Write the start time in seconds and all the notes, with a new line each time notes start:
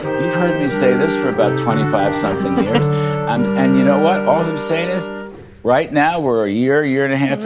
0.00 D#3 D#4 G4 C5
0.32 F3
0.67 G3 D4 A#4
1.34 C3 D#4 A4
1.66 D3 D4 F#4
1.97 D#3 G4
2.34 G3 C4
2.65 D3 F#3 D4 A4
3.32 G3 A#4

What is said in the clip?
You've heard me say this for about 25 something years. Um, and you know what? All I'm saying is right now, we're a year, year and a half Mhm.